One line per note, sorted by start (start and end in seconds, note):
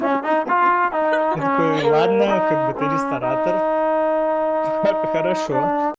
0.01 0.23 C#4
0.23 0.46 D#4
0.48 0.92 F4
0.92 1.37 D#4
1.37 1.81 C#4
1.81 2.27 A#3
2.29 2.75 D#4
2.77 3.21 C#4
3.21 5.50 D#4
5.50 5.94 D4